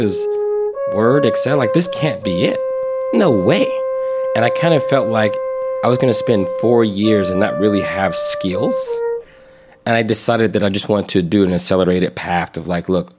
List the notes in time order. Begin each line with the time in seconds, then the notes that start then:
0.00 G#4
0.73 C#5
1.45 C5
1.82 C#5
2.21 C5
7.02 D5
8.51 C5
8.87 A#4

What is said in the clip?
Is Word, Excel? Like, this can't be it. No way. And I kind of felt like I was going to spend four years and not really have skills. And I decided that I just wanted to do an accelerated path of like, look,